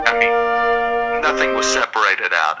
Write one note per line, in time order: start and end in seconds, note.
0.00 1.24 A#3
0.00 1.20 A#4
0.00 1.21 D5
0.00 1.22 F5
1.22 1.81 C4
1.22 1.81 G4
1.22 1.81 C5
1.22 1.81 D#5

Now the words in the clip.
I mean, nothing was separated out.